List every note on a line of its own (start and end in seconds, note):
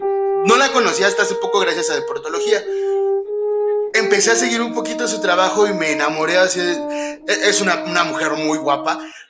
0.00 0.63 G4
0.64 2.27 A#4
2.29 2.62 G#4
2.63 3.24 G4
3.24 3.90 G#4
3.93 4.23 G4
4.23 4.55 F4
4.57 6.52 D#4
6.55 7.20 D4
7.20 9.12 D#4